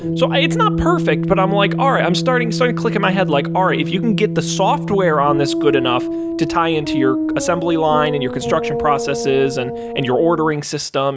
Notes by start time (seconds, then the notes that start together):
0.00 E3
5.25 E4
6.83 D#4
7.33 C#4
7.89 B3
8.41 A#3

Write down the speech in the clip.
So it's not perfect, but I'm like, all right, I'm starting starting to click in my head like, all right, if you can get the software on this good enough to tie into your assembly line and your construction processes and and your ordering system,